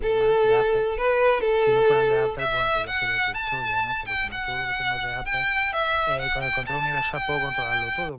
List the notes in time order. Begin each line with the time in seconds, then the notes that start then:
0.02 A4
0.97 B4
1.40 A4
2.38 E5
2.86 F#5
3.34 A5
4.05 G5
4.31 F#5
5.25 G5
5.73 E5
6.19 F#5
6.40 G5
6.66 A5
7.14 G5